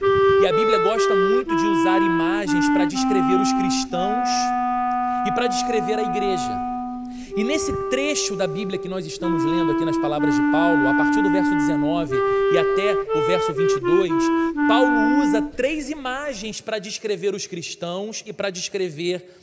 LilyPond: \new Staff \with { instrumentName = "clarinet" } { \time 4/4 \tempo 4 = 124 g'4 a'4 g'4 e'4~ | e'4 d'4 c'2 | b1~ | b2. g'4~ |
g'2. e'4~ | e'4 d'2.~ | d'4 g'2 a'4 | g'8 f'8 e'4 d'2 | }